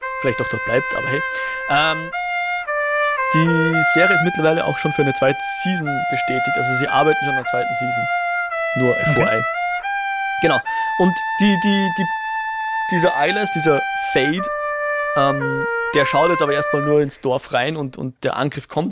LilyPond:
\new Staff \with { instrumentName = "trumpet" } { \time 4/4 \tempo 4 = 113 c''1 | f''4 d''4 c''8 ais'8 f''4 | g''2. f''4~ | f''4 g''4 f''2 |
e''2 f''8 g''4. | a''1~ | a''4 g''2 d''4~ | d''4 ais'4 c''4 d''4 | }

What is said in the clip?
vielleicht auch dort bleibt, aber hey. Ähm, die Serie ist mittlerweile auch schon für eine zweite Season bestätigt. Also sie arbeiten schon an der zweiten Season. Nur FYI. Okay. Genau. Und die, die, die, dieser Eyeless, dieser Fade, ähm, der schaut jetzt aber erstmal nur ins Dorf rein und, und der Angriff kommt